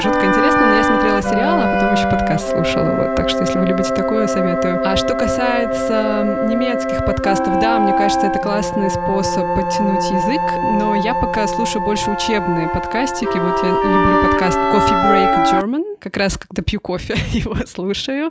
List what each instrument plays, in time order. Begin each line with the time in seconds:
0.00 bassoon B3, clarinet D4, oboe D5, flute G5
1.21 bassoon G3, clarinet G4, oboe B4, flute F5
2.39 bassoon C4, oboe C5, flute E5
7.22 clarinet E4, flute G5
8.41 bassoon F3, clarinet F4, flute A5
12.01 bassoon F4
13.20 bassoon E4, clarinet G4, flute A#5
13.80 bassoon D4, oboe D5
14.40 bassoon C#4, oboe E5, flute A5
15.02 clarinet A4, flute G5
15.32 clarinet E4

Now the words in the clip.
жутко интересно. Но я смотрела сериал, а потом еще подкаст слушала. Вот. Так что, если вы любите такое, советую. А что касается немецких подкастов, да, мне кажется, это классный способ подтянуть язык, но я пока слушаю больше учебные подкастики. Вот я люблю подкаст Coffee Break German, как раз когда пью кофе, его слушаю.